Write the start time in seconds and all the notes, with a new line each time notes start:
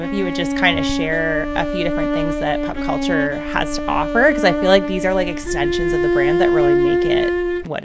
0.00 C#4
1.10 D4
2.75 C#4
3.29 D4
5.45 F4